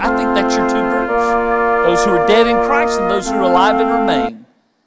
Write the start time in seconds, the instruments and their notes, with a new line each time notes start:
0.00 bassoon A3, clarinet C4, oboe F4, flute C5
1.06 bassoon A#3, clarinet A#3, flute D5
2.67 flute D#5
3.22 bassoon A3, clarinet C4, flute F5